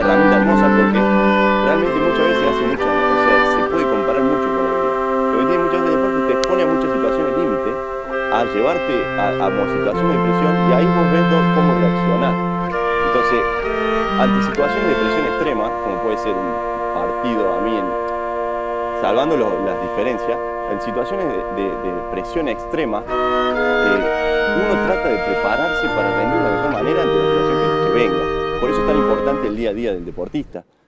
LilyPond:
<<
  \new Staff \with { instrumentName = "oboe" } { \time 4/4 \tempo 4 = 65 g'8 a'8 b'4 c''4 d''4 | e''1~ | e''2~ e''8. c''4~ c''16~ | c''4.~ c''16 d''4 dis''4 f''16~ |
f''8. d''2.~ d''16~ | d''1~ | d''4 dis''8 f''8 fis''4 f''4~ | f''4 dis''2. | }
  \new Staff \with { instrumentName = "clarinet" } { \time 4/4 d'4 g'4. fis'8 g'4~ | g'1~ | g'8. c''4. ais'8 a'4~ a'16~ | a'4.~ a'16 ais'2 c''16~ |
c''8. ais'2.~ ais'16~ | ais'1~ | ais'4 fis'8 gis'8 ais'2~ | ais'8 gis'8 g'2 gis'4 | }
  \new Staff \with { instrumentName = "trombone" } { \time 4/4 b8 c'8 d'4 c'4 d'4 | c'1~ | c'8. g'2 f'4~ f'16~ | f'2~ f'8. g'4 f'16~ |
f'1~ | f'1~ | f'4 dis'2. | d'4 ais2 c'4 | }
  \new Staff \with { instrumentName = "cello" } { \time 4/4 g2 a4 b4 | c'1~ | c'4.~ c'16 c4 f4~ f16~ | f4.~ f16 ais4 a8 g8 a16~ |
a8. ais2.~ ais16~ | ais1~ | ais4 b4 ais8 gis8 ais4 | ais,4 dis2 gis4 | }
>>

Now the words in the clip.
herramienta hermosa porque realmente muchas veces hace mucha, o sea, se puede comparar mucho con la vida. Lo que tiene muchas veces el deporte te expone a muchas situaciones límite, a llevarte a, a situaciones de presión y ahí vos ves cómo reaccionás. Entonces, ante situaciones de presión extrema, como puede ser un partido, a mí, en- salvando lo- las diferencias, en situaciones de, presión extrema, eh, uno trata de prepararse para rendir de la mejor manera ante la situación que, venga. Por eso es tan importante el día a día del deportista,